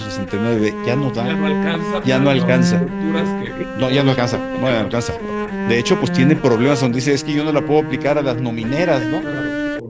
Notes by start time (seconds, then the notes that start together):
0.00 C4
0.28 A#3
0.59 G#3
1.17 G3
1.73 G#3
2.02 G3
2.30 F3
2.88 G3
3.48 C4
4.92 A#3
5.20 G#3
5.49 G3
5.77 G#3
6.05 F3
6.38 A#3
6.89 D#3
8.67 D#4
9.23 D4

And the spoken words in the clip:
69b ya no da. Ya no alcanza. Ya no alcanza. Estructuras que. No, ya no alcanza, no ya no alcanza. De hecho, pues tiene problemas donde dice, es que yo no la puedo aplicar a las nomineras, ¿no? Claro.